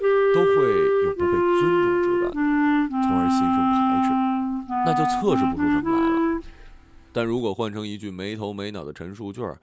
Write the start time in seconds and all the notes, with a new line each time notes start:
0.00 G4
1.16 F4
2.32 D4
2.88 C4
4.66 B3
5.25 C4
5.54 D4
5.81 E4